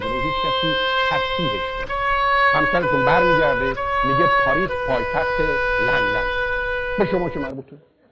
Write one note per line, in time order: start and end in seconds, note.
0.00 1.86 C5
1.88 2.81 C#5
2.81 3.75 B4
3.75 4.69 C#5
4.69 7.50 B4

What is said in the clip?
جلو هیچ کسی تصیحش کنید. همسرتون برمیگرده میگه پاریس پایتخت لندن به شما چه مربوطه؟